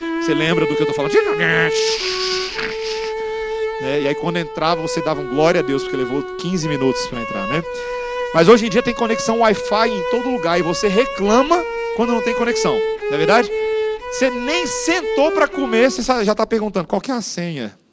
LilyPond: \new Staff \with { instrumentName = "violin" } { \time 4/4 \tempo 4 = 120 e'4 a'4 gis'4 a'4 | fis'4 a'2.~ | a'4~ a'16 b'4 fis'4.~ fis'16~ | fis'4~ fis'16 b'4 cis''4 b'8.~ |
b'4~ b'16 cis''4.~ cis''16 b'4~ | b'4 cis''4. b'8 ais'4 | b'4 a'4 gis'4 a'4 | b'2 a'8 g'8 fis'4 | }